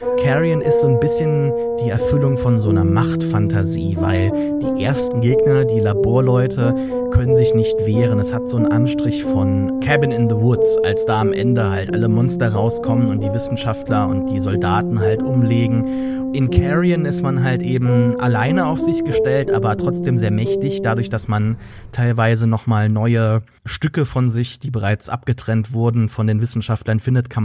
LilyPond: \new Staff \with { instrumentName = "tuba" } { \time 4/4 \tempo 4 = 91 b4 ais2 b4 | e2 e'8 d'8 c'8 b8 | a4 g4 c'8 b8 a4 | b4 d'4 c'4 ais4 |
a4 g4 f4 ais8 c'8 | cis'4 c'4 f8. a16 c'4~ | c'4 f2 b4 | c'8 e'8 a8 g8 f4 g4 | }